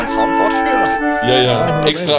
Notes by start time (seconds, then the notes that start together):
0.00 C#4 A5
0.07 E4 A4
0.52 G5
0.96 D4 F#5
1.44 G#3 B3 B4 E5
1.67 D5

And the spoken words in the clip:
ein Soundboard für? Ja, ja. ja Extra